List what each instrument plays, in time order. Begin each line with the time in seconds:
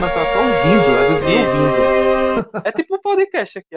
0.00 cello A#3, viola A#4, violin C#5 F5
0.62 viola G#4
1.20 cello C4, viola G4, violin C5 D#5